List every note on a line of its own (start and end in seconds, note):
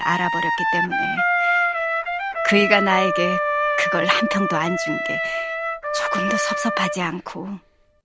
0.00 0.57 A#5
0.57 0.87 A5
0.90 1.17 G5
1.17 1.73 F5
1.73 2.03 E5
2.05 2.19 F5
2.19 2.34 G5
2.34 2.89 E5
2.89 4.64 D5
4.64 5.80 E5
5.83 6.99 D5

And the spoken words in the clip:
알아버렸기 때문에 그이가 나에게 그걸 한 평도 안준게 조금도 섭섭하지 않고